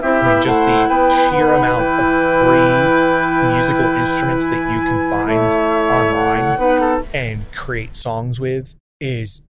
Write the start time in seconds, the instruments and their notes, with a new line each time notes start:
0.00 bassoon C4, clarinet E4, oboe G4, flute E5
0.22 bassoon B3
0.44 bassoon A3, oboe C5, flute F#5
0.88 bassoon B3, oboe B4, flute G5
1.30 clarinet D#4, flute F#5
1.74 bassoon E3, clarinet E4, flute G5
4.38 flute G#5
5.25 bassoon A3, oboe C#5, flute E5
6.12 flute F#5
6.57 bassoon B3, clarinet D#4, oboe B4
6.80 oboe A4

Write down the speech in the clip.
I mean, just the sheer amount of free musical instruments that you can find online and create songs with is